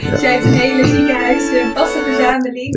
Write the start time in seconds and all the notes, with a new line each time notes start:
0.00 D3 D4 A4 F#5
0.61 D4
0.88 G5
1.15 C#4 E4 A5
1.75 B3 A4 C#5 F#5
2.05 A3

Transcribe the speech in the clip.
Ja. Dus jij hebt een hele ziekenhuis uh, passenverzameling.